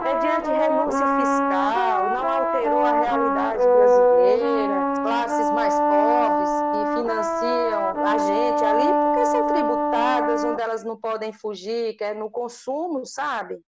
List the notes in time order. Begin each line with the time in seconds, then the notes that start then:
0.00 E4
0.43 D#4
0.89 C#4
1.74 F#4
2.21 E4
2.63 D4
3.09 C#4
3.55 B3
4.39 C#4
5.27 D4
7.06 E4
7.94 D4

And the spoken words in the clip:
Mediante renúncia fiscal, não alterou a realidade brasileira, classes mais pobres que financiam a gente ali, porque são tributadas, onde elas não podem fugir, que é no consumo, sabe?